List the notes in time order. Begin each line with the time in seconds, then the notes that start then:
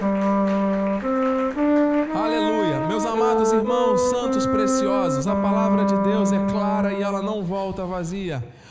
0.00 G3
1.00 C4
1.55 D4
2.06 D#4
3.12 A3
3.63 B3
4.20 C4
5.24 G3